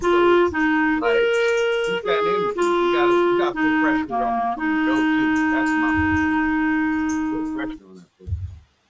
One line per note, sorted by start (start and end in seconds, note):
0.01 0.51 F4
0.51 1.01 D#4
1.01 2.03 A#4
2.03 2.54 G#4
2.55 3.53 F4
3.53 4.04 D#4
4.09 4.56 A#3
4.56 7.74 D#4